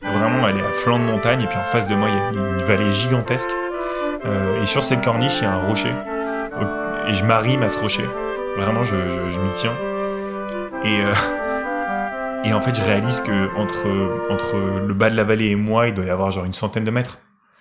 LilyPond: <<
  \new Staff \with { instrumentName = "flute" } { \time 4/4 \tempo 4 = 129 g''4 d''4 e''4 f''4 | g''4 e''2 c''4 | d''4 e''2 f''8 g''8 | e''2 d''2~ |
d''2. e''4 | d''2. c''4 | d''4 f''4 e''2 | c''2 d''2 | }
  \new Staff \with { instrumentName = "oboe" } { \time 4/4 b'8 c''8 d''4 cis''8 d''8 c''4 | d''4 c''2 a'4 | b'4 c''4. ais'8 a'4 | ais'4 a'8 g'8 fis'2 |
a'4 b'8 c''8 d''4. c''8~ | c''2 b'4 g'4~ | g'1 | f'8 g'8 a'4 ais'2 | }
  \new Staff \with { instrumentName = "clarinet" } { \time 4/4 d'4 g'2 a'4 | g'2. f'4~ | f'4 g'4 c'4 d'4~ | d'4 cis'4 a2 |
fis'4 g'2. | a'4 g'4. f'8 e'4 | d'8 c'8 d'8 b8 c'2~ | c'4 f'2. | }
  \new Staff \with { instrumentName = "bassoon" } { \time 4/4 g8 a8 b4 a2 | b4 c'2 f'4 | e'8 d'8 c'8 ais8 a8 g8 f4 | g4 a4 d2 |
d'4 g8 a8 b8 g8 c'4 | f4 g2 c4 | b8 a8 b8 g8 c'4. ais8 | a8 g8 f4 ais2 | }
>>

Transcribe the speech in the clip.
Vraiment, elle est à flanc de montagne, et puis en face de moi, il y a une, vallée gigantesque. Euh, et sur cette corniche, il y a un rocher, et je m'arrime à ce rocher. Vraiment, je, je, je m'y tiens. Et euh, et en fait, je réalise que entre entre le bas de la vallée et moi, il doit y avoir genre une centaine de mètres,